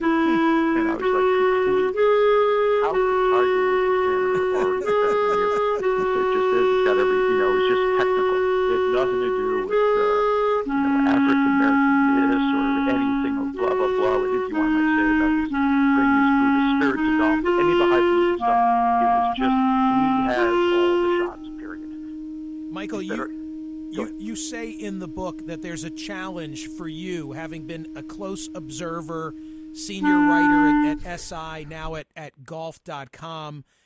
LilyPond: \new Staff \with { instrumentName = "clarinet" } { \time 4/4 \tempo 4 = 62 e'4 fis'4 gis'4 fis'4~ | fis'4 gis'4 fis'2~ | fis'2 gis'4 cis'4~ | cis'2 fis'4 dis'4 |
cis'4. dis'8 f'4 ais4 | c'4 f'4 dis'2~ | dis'1~ | dis'2. d'4 | }